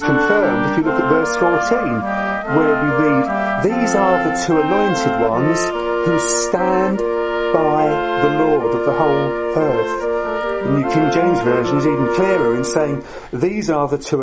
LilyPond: <<
  \new Staff \with { instrumentName = "flute" } { \time 4/4 \tempo 4 = 147 a'4 ais'4 c''4 d''4~ | d''4 dis''2 d''4 | e''4 f''2 g''4 | f''4 dis''4 d''2 |
c''4 d''2 f''4~ | f''4 d''2~ d''8 c''8~ | c''8 d''4. dis''8 f''4. | dis''8 d''2.~ d''8 | }
  \new Staff \with { instrumentName = "oboe" } { \time 4/4 fis'4 g'4 f'2~ | f'4 g'4 f'2 | g'4 a'2 c''4~ | c''4 a'4 ais'2 |
g'8 a'8 ais'2 c''4~ | c''4 ais'2~ ais'8 c''8~ | c''8 ais'2 c''4 ais'8 | c''8 a'8 ais'2. | }
  \new Staff \with { instrumentName = "clarinet" } { \time 4/4 d'2 c'4 ais4~ | ais2 c'4 ais4~ | ais4 c'2 dis'4 | c'4 f'2. |
dis'4 f'2.~ | f'1~ | f'4. g'4 f'4.~ | f'1 | }
  \new Staff \with { instrumentName = "bassoon" } { \time 4/4 d4 g4 a4 ais4 | gis4 g4 a4 ais4 | g4 f2 c'4 | a4 f4 ais2 |
c'4 ais2 a4~ | a4 ais2~ ais8 a8~ | a8 ais8 a8 ais8 g8 a4 g8 | a8 f8 ais2. | }
>>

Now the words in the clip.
confirmed if you look at verse 14 where we read, These are the two anointed ones who stand by the Lord of the whole earth. The New King James Version is even clearer in saying, These are the two